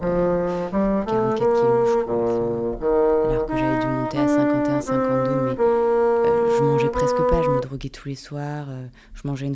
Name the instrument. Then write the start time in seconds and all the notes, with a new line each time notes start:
bassoon
0.00 F3
0.71 G3
1.05 A3
1.38 A#3
2.05 A#2
2.80 D#3
3.47 D#4
4.14 D4
4.86 C4
5.57 A#3
6.92 B3